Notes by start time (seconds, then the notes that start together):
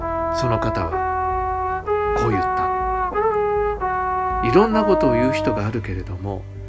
0.00 E4
0.91 F#4
1.86 G#4
2.31 F#4
3.14 G#4
3.21 A4
3.30 G#4
3.80 F#4
4.71 D#4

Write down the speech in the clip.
その方はこう言った。いろんなことを言う人があるけれども